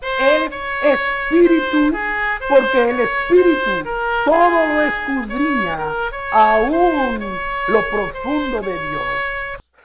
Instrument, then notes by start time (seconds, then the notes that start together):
oboe
0.01 C5
0.50 C#5
1.44 C5
1.92 G#4
2.40 C5
2.87 C#5
3.36 C5
3.84 A#4
4.30 G#4
5.29 C#5
5.78 A#4
6.11 C#5
6.71 C5
7.19 C#5
8.13 C5
8.61 C#5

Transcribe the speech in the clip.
el Espíritu, porque el Espíritu todo lo escudriña, aún lo profundo de Dios.